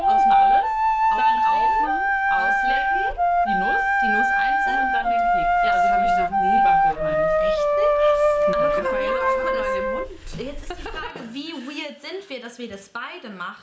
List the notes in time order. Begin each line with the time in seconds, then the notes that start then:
0.00 G5
0.61 A5
1.86 G5
3.16 F5
3.45 G5
5.03 F5
6.30 G5
6.96 D#5
7.56 D5
8.82 C5